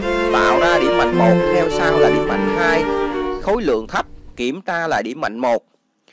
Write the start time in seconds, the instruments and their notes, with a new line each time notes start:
0.00 cello A3, viola F4, violin C5 F5
0.29 violin D#5
0.57 cello A#3, violin D5
0.85 violin A#4
1.11 cello F3, violin A4 C5
1.43 cello D#3
1.69 cello D3, viola F#4, violin D5
2.26 cello G3, viola D4, violin A#4
2.53 cello A3
2.83 cello A#3, violin G4
3.13 violin F#4